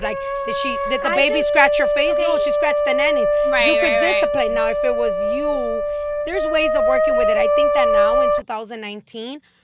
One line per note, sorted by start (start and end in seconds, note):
0.00 1.04 C#5
1.04 6.31 D5
6.32 7.35 D#5
7.35 8.40 D5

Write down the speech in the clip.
Like, did she? Did the I baby just- scratch her face? No, she scratched the nannies. Right, you could right, right. discipline. Now, if it was you, there's ways of working with it. I think that now in 2019,